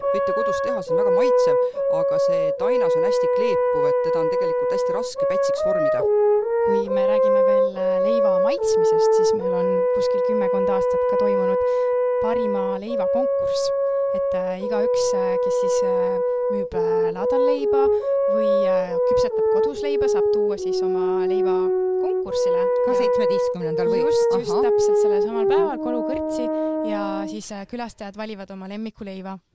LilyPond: \new Staff \with { instrumentName = "horn" } { \time 4/4 \tempo 4 = 70 cis''4 b'4 cis''4 b'4~ | b'2 cis''8 dis''8 gis'8 ais'8 | c''4 cis''4 a'4 b'4~ | b'2. cis''4~ |
cis''4 b'2~ b'8 a'8 | b'8 gis'8 cis''4 b'8 a'8 gis'4 | fis'2 b'4. ais'8~ | ais'8 gis'4 g'8 dis'2 | }